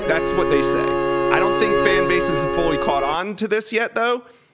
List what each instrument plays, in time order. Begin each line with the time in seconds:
0.00 cello C#3, viola F4, violin G#4 C#5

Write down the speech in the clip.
That's what they say. I don't think fan bases have fully caught on to this yet, though.